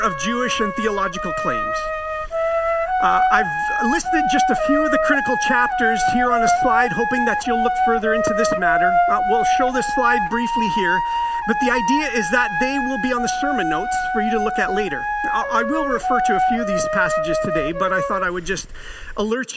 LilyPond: \new Staff \with { instrumentName = "flute" } { \time 4/4 \tempo 4 = 105 cis''2 dis''2 | e''4 fis''4 gis''4 fis''4 | dis''4 gis''4 fis''4 f''8 fis''8 | gis''4 fis''4 dis''4 f''4 |
fis''4 gis''4 ais''2 | gis''8 ais''8 gis''2 fis''4~ | fis''2 gis''4 cis''4 | fis''4 dis''2 cis''4 | }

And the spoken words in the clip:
of Jewish and theological claims. Uh, I've listed just a few of the critical chapters here on a slide, hoping that you'll look further into this matter. Uh, we'll show this slide briefly here, but the idea is that they will be on the sermon notes for you to look at later. I, I will refer to a few of these passages today, but I thought I would just alert